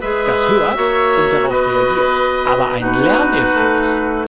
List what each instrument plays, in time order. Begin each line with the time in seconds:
0.00 bassoon G#3, clarinet G#4, oboe B4 E5
0.73 bassoon A#3, clarinet F#4, oboe C#5
1.49 bassoon B3, oboe B4 D#5
2.78 bassoon B2, clarinet D#4, oboe F#4 B4
3.54 bassoon A3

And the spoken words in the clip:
das hört und darauf reagiert. Aber einen Lerneffekt